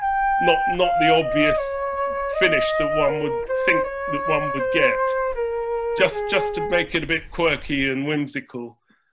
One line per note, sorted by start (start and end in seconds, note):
0.00 0.76 G5
0.80 1.18 F5
1.20 1.57 D#5
1.57 2.33 C#5
2.33 3.07 D#5
3.07 3.45 A#4
3.48 3.84 C5
3.84 4.58 C#5
4.58 5.34 C5
5.34 6.10 A#4
6.11 6.87 G#4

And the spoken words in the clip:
not, not the obvious finish that one would think that one would get, just, just to make it a bit quirky and whimsical.